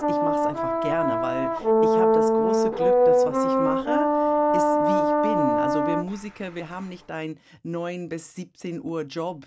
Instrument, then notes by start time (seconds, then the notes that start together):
trombone
0.00 D4
0.53 E4
1.61 A3
2.76 B3
3.29 C4
3.84 D4